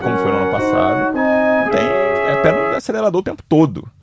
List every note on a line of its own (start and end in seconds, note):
0.00 0.56 F#3
0.00 0.57 C#4
0.00 0.57 A#4
0.00 1.13 F#5
0.57 1.13 D#4
0.57 1.13 F#4
0.57 0.84 C5
0.84 1.12 C#5
1.13 1.69 C4
1.13 1.65 D#4
1.13 1.69 D#5
1.13 1.70 G#5
1.65 2.79 C#4
1.65 2.77 G#4
1.65 2.79 C#5
1.65 2.79 E5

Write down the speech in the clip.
como foi no ano passado. Não tem. É pé no acelerador o tempo todo.